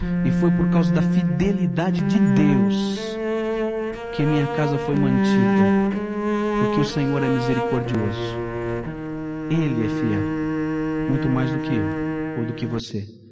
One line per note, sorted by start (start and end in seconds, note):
0.01 1.97 F3
1.97 2.96 G3
2.96 3.93 A3
3.93 4.92 A#3
4.92 5.90 G3
5.93 6.89 G#3
6.89 7.85 A#3
7.85 8.83 A#2
8.85 12.78 D#3